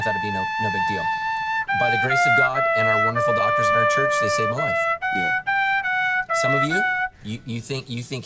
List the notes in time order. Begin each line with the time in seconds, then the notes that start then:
0.00 A5
1.67 G5
2.09 F5
2.53 E5
3.14 D5
4.56 E5
5.01 F#5
5.46 G5
5.83 F#5
6.28 E5
6.69 F#5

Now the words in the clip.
thought it'd be no no big deal. By the grace of God and our wonderful doctors in our church, they saved my life. Yeah. Some of you, you, you think you think